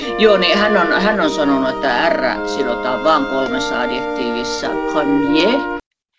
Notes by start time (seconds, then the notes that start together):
0.00 A#3 F4 A#4 D5
0.60 G#3
1.16 G3 D#4 D#5
2.32 G#3 C5 F5
3.45 A#3 D4 A#4
4.63 D#4 G4 A#4
5.21 D4 F4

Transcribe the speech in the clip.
Joo, niin hän on, hän on sanonut, että R sidotaan vain kolmessa adjektiivissa. Premier,